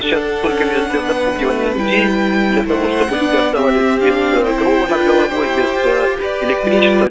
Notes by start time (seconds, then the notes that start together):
0.00 D4 A4 F#5
0.46 C#4
0.88 B3 B4
1.36 A3
1.76 G3 E4 G5
2.65 A3 C5 F#5
3.10 B3 D4 D5
3.53 C4 G4 E5
4.00 D4 F5
4.44 E4 C5 G5
4.87 D4 F4 B4
5.28 E4 G4 C5
5.75 F4
6.19 G4 B4 D5
6.62 G3 F4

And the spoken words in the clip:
сейчас только лишь для запугивания людей, для того, чтобы люди оставались без э, крова над головой, без э, электричества,